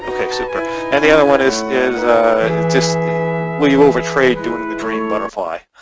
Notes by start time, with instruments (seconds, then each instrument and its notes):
0.00 double bass D#4, saxophone F#4, horn B4, trumpet A#5
0.30 trumpet A5
0.48 saxophone E4, double bass E4, trumpet G#5
0.73 double bass D#4
0.98 double bass C#4, horn C#5
1.24 double bass B3
1.45 double bass A3, trumpet F#5
1.93 double bass B3, saxophone D#4, horn B4
2.40 double bass E3, saxophone G#4, trumpet E5
4.33 double bass G#3, saxophone E4, trumpet B4
4.81 double bass A3, horn A4, trumpet C#5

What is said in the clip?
Okay. Super. And the other one is is uh, just will you overtrade doing the dream butterfly